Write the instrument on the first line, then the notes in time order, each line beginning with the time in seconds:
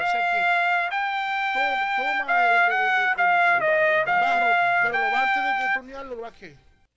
trumpet
0.00 F5
0.90 G5
2.27 F5
2.70 F#5
3.17 F5
3.60 D#5
4.06 F5
4.92 G5